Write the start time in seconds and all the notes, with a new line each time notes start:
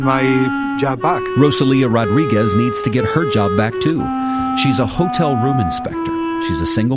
0.00 C#4
0.97 F#4
1.99 G#4
2.95 A4
3.18 G#4
3.68 F#4
3.94 C4
4.92 B3
5.89 E4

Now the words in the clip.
my job back. Rosalia Rodriguez needs to get her job back too. She's a hotel room inspector. She's a single